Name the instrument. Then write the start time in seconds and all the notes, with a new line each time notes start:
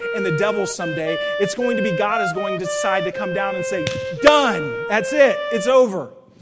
clarinet
0.00 A#4
0.78 C5
1.05 D5
1.58 C5
2.08 F5
2.34 D#5
2.62 D5
3.12 C5
4.16 A#4
4.96 C5
5.21 D5